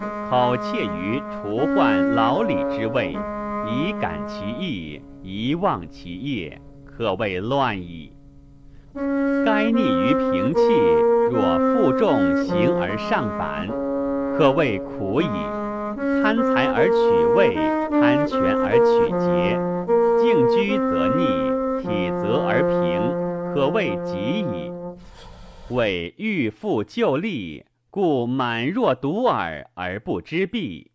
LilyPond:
\new Staff \with { instrumentName = "bassoon" } { \time 4/4 \tempo 4 = 77 gis2 cis'4 cis4 | gis2 cis2~ | cis2.~ cis8 cis'8~ | cis'8 c'4 ais4 c'4 cis'8 |
f8 gis4 cis2 gis8~ | gis8 cis'8 c'8 ais4 dis'8 d'8 c'8 | ais8 f4 ais4 c'4. | f1 | }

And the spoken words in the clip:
口切于除患老李之位，以感其意，以忘其业，可谓乱矣。该逆于平气。若负重行而上板，可谓苦矣；贪财而取位，贪权而取节，静居则逆，体则而平，可谓极矣。为欲复就利，故满若独耳而不知弊；